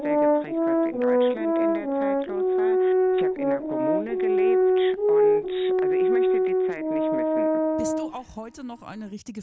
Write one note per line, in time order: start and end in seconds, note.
0.00 0.45 D4
0.47 0.91 E4
0.91 1.36 B3
1.36 1.80 E4
1.80 2.25 C#4
2.27 3.36 F#4
3.36 3.58 C#4
3.60 4.05 D#4
4.08 4.96 F#4
4.96 5.42 G#4
5.43 6.76 F#4
6.76 8.11 D#4